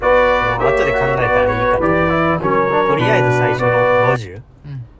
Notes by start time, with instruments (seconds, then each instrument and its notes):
0.01 tuba B3, trombone F#4, horn B4, trumpet D5
0.59 tuba A#3, trombone G4, horn C#5, trumpet E5
0.93 trombone F#4
1.18 tuba B3, horn B4, trumpet D5
1.47 trumpet C#5
1.79 tuba E3, trombone G4, trumpet D5
2.09 trombone E4
2.40 tuba F#3, trombone C#4, horn A#4, trumpet C#5
2.71 trombone D4
2.84 trombone C#4
2.98 tuba B2, trombone D4, horn F#4, trumpet B4
3.58 tuba B3, trombone F#4, horn B4, trumpet D5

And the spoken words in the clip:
もう後で考えたらいいかと思いながら、うんとりあえず最初の50うん。